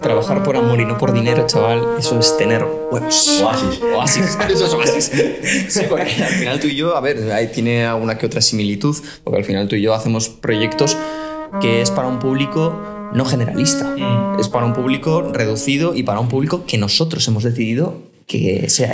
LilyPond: \new Staff \with { instrumentName = "bassoon" } { \time 4/4 \tempo 4 = 120 dis8 g8 ais8 gis8 g8 dis8 ais4 | dis2 dis'8 d'8 c'8 ais8 | gis4 ais4 dis2~ | dis1~ |
dis1~ | dis4 dis'2 g4 | gis2. cis'4 | g4 gis4 cis2 | }